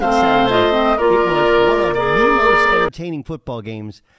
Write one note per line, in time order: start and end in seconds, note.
0.00 0.98 A3
0.00 0.49 C4
0.00 0.97 C5
0.00 0.48 F5
0.49 0.71 F4
0.49 0.98 D#5
0.71 0.96 C4
0.97 2.89 A#3
0.97 1.96 F4
0.97 1.93 A#4
0.97 1.95 D5
1.94 2.89 G#4
1.94 2.89 A#4
1.94 2.89 D5